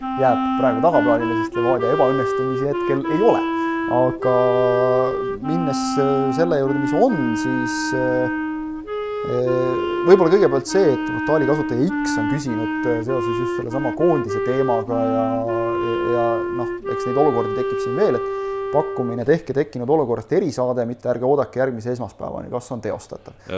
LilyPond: \new Staff \with { instrumentName = "clarinet" } { \time 4/4 \tempo 4 = 100 c'4. d'8 e'8 f'8 g'4~ | g'8 f'8 e'2 g'4~ | g'4 c'2 d'8. dis'16~ | dis'2~ dis'8. gis'4 f'16~ |
f'4.~ f'16 dis'2 d'16~ | d'8. dis'4 f'4 dis'8 f'8 g'16~ | g'8. c'4 f'2~ f'16 | g'1 | }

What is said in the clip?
jääb praegu tagaplaanile, sest Levadia ebaõnnestumisi hetkel ei ole. aga minnes äh, selle juurde, mis on, siis äh, võib-olla kõigepealt see, et portaali kasutaja X on küsinud seoses just sellesama koondise teemaga ja, ja noh, eks neid olukordi tekib siin veel, et pakkumine, tehke tekkinud olukorrast erisaade, mitte ärge oodake järgmise esmaspäevani, kas on teostatav?